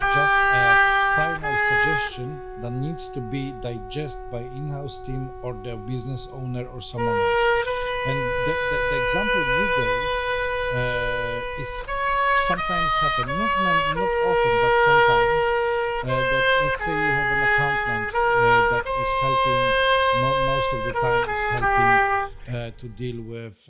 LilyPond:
\new Staff \with { instrumentName = "oboe" } { \time 4/4 \tempo 4 = 86 g'2 gis'4 fis'4~ | fis'1~ | fis'2 ais'4 b'4~ | b'1~ |
b'4 cis''4 dis''4 cis''4 | ais'2. c''4 | gis'2 ais'4 c''4~ | c''2 ais'8 gis'8 g'4 | }